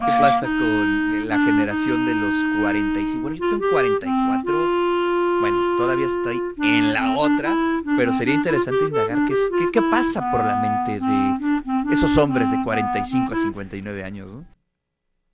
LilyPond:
\new Staff \with { instrumentName = "clarinet" } { \time 4/4 \tempo 4 = 142 ais4 dis'2 d'4 | dis'1 | f'8 g'4 c'4 f'4.~ | f'2.~ f'8 d'8~ |
d'8 c'8 d'8 e'4 d'8 c'8 d'8 | e'16 f'16 g'8 a'8 d'8 g'8 f'8 e'4 | b2 c'4 d'8 c'8 | d'4 c'4 b4 c'8 e'8 | }